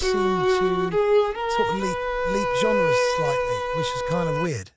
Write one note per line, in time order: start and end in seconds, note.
0.02 0.91 F#4
0.91 1.34 G#4
1.34 1.79 A#4
1.79 4.47 B4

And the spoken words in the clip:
seemed to sort of leap leap genres slightly, which is kind of weird.